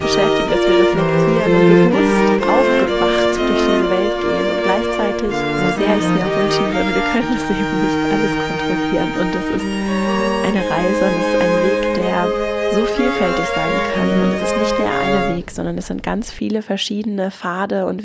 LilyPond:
<<
  \new Staff \with { instrumentName = "violin" } { \time 4/4 \tempo 4 = 125 dis''4 d''4 c''2 | ais'4 c''4 d''4 dis''4 | d''2. f''4 | dis''2 f''4 g''4~ |
g''1 | ais''2 gis''2~ | gis''4 dis''2 f''4~ | f''4 dis''2 f''4 | }
  \new Staff \with { instrumentName = "violin" } { \time 4/4 ais'2. a'4 | g'4 f'2.~ | f'1 | dis'4 g'4 ais'2~ |
ais'1~ | ais'8 cis''4. c''2~ | c''2. cis''4~ | cis''2 c''4 cis''4 | }
  \new Staff \with { instrumentName = "viola" } { \time 4/4 g'4 f'4 g'4 f'4 | d'8 dis'8 d'8 c'8 ais4 c'4 | ais1~ | ais4 dis'4. d'8 dis'4~ |
dis'1~ | dis'4 ais4 dis'2~ | dis'4 gis'2. | ais'2 gis'2 | }
  \new Staff \with { instrumentName = "cello" } { \time 4/4 dis4 ais4 e4 f4 | g4 a4 ais4 a4 | ais2. d4 | g8 f8 dis4 ais4 dis4~ |
dis2. dis'4 | g2 gis2~ | gis2. cis'8 c'8 | ais8 gis8 fis4 gis4 cis4 | }
>>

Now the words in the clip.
beschäftigen, dass wir reflektieren und bewusst aufgewacht durch diese Welt gehen. Und gleichzeitig, so sehr ich es mir auch wünschen würde, wir können das eben nicht alles kontrollieren. Und es ist eine Reise und es ist ein Weg, der so vielfältig sein kann. Und es ist nicht der eine Weg, sondern es sind ganz viele verschiedene Pfade und